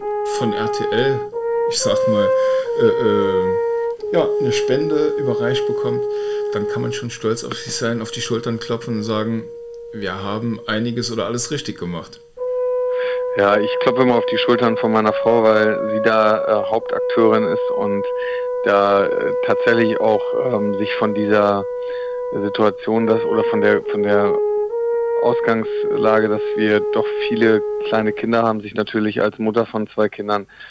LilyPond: \new Staff \with { instrumentName = "horn" } { \time 4/4 \tempo 4 = 68 gis'4. ais'8 c''4 ais'4~ | ais'8 gis'2.~ gis'8 | ais'1~ | ais'2 b'2~ |
b'4 cis''2 b'4~ | b'1~ | b'2 ais'4 gis'4 | ais'4 gis'2. | }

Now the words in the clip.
von RTL, ich sag mal, äh, äh, ja, eine Spende überreicht bekommt, dann kann man schon stolz auf sich sein, auf die Schultern klopfen und sagen, wir haben einiges oder alles richtig gemacht. Ja, ich klopfe immer auf die Schultern von meiner Frau, weil sie da äh, Hauptakteurin ist und da äh, tatsächlich auch ähm, sich von dieser Situation, das oder von der von der Ausgangslage, dass wir doch viele kleine Kinder haben, sich natürlich als Mutter von zwei Kindern